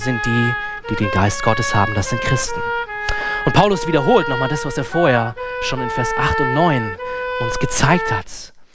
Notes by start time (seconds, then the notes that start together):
0.00 G#4
0.83 A#4
1.01 C5
1.26 C#5
2.05 C5
2.47 A#4
2.87 G#4
3.70 A#4
4.90 F#4
5.36 B4
5.75 A4
6.98 B4
7.82 A4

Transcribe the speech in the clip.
sind die, die den Geist Gottes haben, das sind Christen. Und Paulus wiederholt nochmal das, was er vorher schon in Vers 8 und 9 uns gezeigt hat,